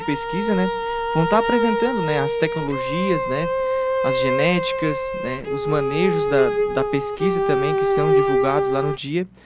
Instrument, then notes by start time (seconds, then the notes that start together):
violin
0.00 A#4
2.71 C5
5.44 G#4
7.18 G4